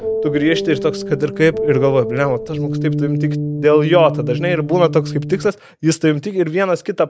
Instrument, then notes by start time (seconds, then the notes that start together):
tuba
0.00 A3
0.48 G3
1.51 A3
2.50 D3